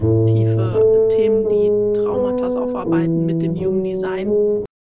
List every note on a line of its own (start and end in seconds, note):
0.00 0.71 A2
0.72 1.43 A3
1.43 2.13 G#3
2.13 2.84 B3
2.85 3.56 E3
3.58 4.25 F#3
4.25 4.60 G#3